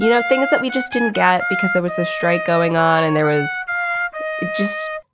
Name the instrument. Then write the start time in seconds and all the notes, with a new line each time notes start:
trumpet
0.00 F5
0.68 F#5
0.90 G#5
1.13 F#5
1.39 F5
1.87 D#5
2.75 C#5
3.22 F#5
3.66 F5
4.12 D#5